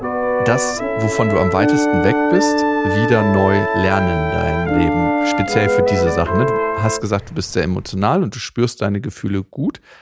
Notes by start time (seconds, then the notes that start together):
0.00 B3 F#4 B4 D5
0.75 C#4 E4 A4 E5
1.56 D4 F#5
2.34 A5
3.10 C#4 E4
3.89 G5
4.66 D4 F5
5.45 G#3 B3 B4
5.85 E5
6.05 D5
6.24 A3 E4 A4 C5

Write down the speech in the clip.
das, wovon du am weitesten weg bist, wieder neu lernen in deinem Leben, speziell für diese Sachen. Ne? Du hast gesagt, du bist sehr emotional und du spürst deine Gefühle gut,